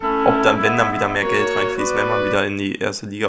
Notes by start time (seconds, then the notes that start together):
0.00 A3 C#4 E4 A4
0.57 G#3 B3 E5
1.18 A#3 F#4 C#5
1.76 B3 B4 D5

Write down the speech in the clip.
ob dann, wenn dann wieder mehr Geld reinfließt, wenn man wieder in die erste Liga